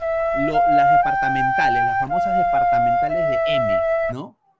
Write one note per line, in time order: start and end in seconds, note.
0.00 0.52 E5
0.53 1.02 F5
1.02 2.05 G5
2.08 3.08 F5
3.08 4.12 E5